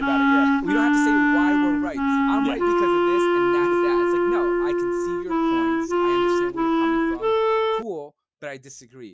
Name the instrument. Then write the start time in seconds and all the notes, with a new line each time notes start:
clarinet
0.00 C#4
0.64 D4
1.93 C#4
2.56 F4
5.27 E4
5.87 F4
6.53 E4
7.19 A4